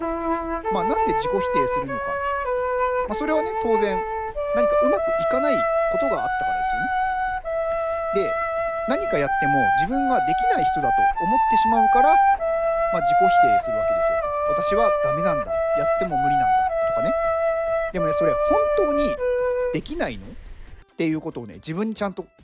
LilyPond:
\new Staff \with { instrumentName = "flute" } { \time 4/4 \tempo 4 = 97 e'4 a'4 b'4 cis''4 | b'4 a'2 d''4 | e''2 fis''2 | e''2. g''4 |
fis''4. g''8 a''4 g''4 | e''4 f''4 e''4 d''4~ | d''4 e''4 fis''4 e''4~ | e''4 d''2 b'4 | }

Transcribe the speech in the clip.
まあ、なんで自己否定するのか、まあ、それはね当然何かうまくいかないことがあったからですよね。で何かやっても自分ができない人だと思ってしまうから、まあ、自己否定するわけですよ。私はダメなんだ。やっても無理なんだ。とかね。でもねそれ本当にできないの？っていうことをね自分にちゃんと